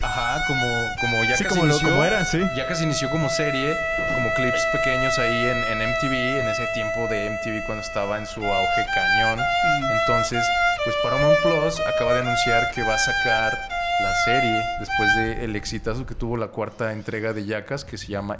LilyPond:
\new Staff \with { instrumentName = "violin" } { \time 4/4 \tempo 4 = 125 fis''2 g''4 fis''4~ | fis''4 e''2.~ | e''1~ | e''1~ |
e''4. f''4 g''4 f''8~ | f''8 e''4 f''4 d''4.~ | d''8 dis''4 f''4 g''4.~ | g''8 f''2~ f''8 g''4 | }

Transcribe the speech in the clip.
Ajá, como, como como lo- inició. como era, sí. Jackass inició como serie, como clips pequeños ahí en, en MTV, en ese tiempo de MTV cuando estaba en su auge cañón. Entonces, pues Paramount Plus acaba de anunciar que va a sacar la serie después del exitazo que tuvo la cuarta entrega de Jackass, que se llama